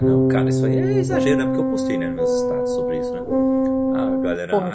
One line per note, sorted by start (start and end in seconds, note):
0.00 1.08 C3
1.10 2.17 C4
2.17 3.26 B3
3.29 4.36 C4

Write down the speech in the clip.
Não, cara, isso aí é exagero, né? Porque eu postei, né, nos meus status sobre isso, né? Ah, galera, Porra.